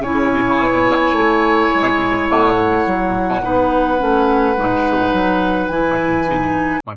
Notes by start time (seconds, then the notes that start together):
0.00 C#4 E4 C#5 G#5
0.59 B3
1.12 A3
1.74 G#3
2.29 A3 F#5
2.86 F#3
3.42 B3 D#4 B4
3.98 A3 C#4
4.56 G#3 D#4
5.12 F#3
5.68 E3 E4 G#5
6.26 D#4